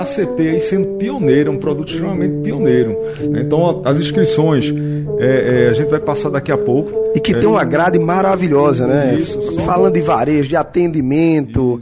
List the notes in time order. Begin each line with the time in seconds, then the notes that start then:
0.00 C#4
0.22 B3
0.48 A3
0.71 G3
1.20 A3
1.41 G3
1.63 F#3
1.89 E3
2.14 D3
2.57 A3
3.19 D3
3.63 F#3
3.88 D3
4.12 A3
4.57 D3
5.06 G#3
5.53 A3
6.00 G#3
6.24 F#3
6.46 G#3
6.92 A3
7.40 E3
7.88 A3
8.07 G#3
8.33 F#3
8.57 E3
8.82 D3
9.03 F#3
9.27 G#3
9.48 E3
9.75 A3